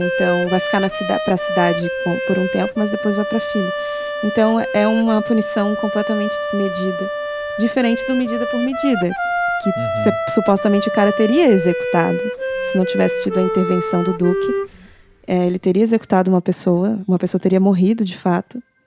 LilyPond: \new Staff \with { instrumentName = "clarinet" } { \time 4/4 \tempo 4 = 131 c''4 d''4 dis''4 d''4 | c''2 d''2~ | d''2 c''4 d''4~ | d''1~ |
d''4 c''4 d''4 e''8 f''16 g''16 | f''4 e''2 d''4~ | d''4 b'2 c''4 | b'4 a'2 g'4 | }